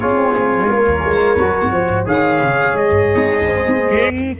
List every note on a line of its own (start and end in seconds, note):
0.00 0.33 C#4
0.00 1.37 F4
0.00 0.69 G#4
0.00 2.04 C#5
0.33 0.67 C4
0.69 1.03 A#3
0.69 1.72 A#4
1.05 1.37 G#3
1.37 1.71 F#3
1.37 2.05 F#4
1.71 2.06 F3
1.71 2.06 C5
2.05 2.41 D#3
2.05 4.10 G#4
2.05 3.44 C#5
2.05 2.77 F5
2.41 2.73 C#3
2.73 4.10 G#3
2.73 4.10 D#5
3.45 4.10 C5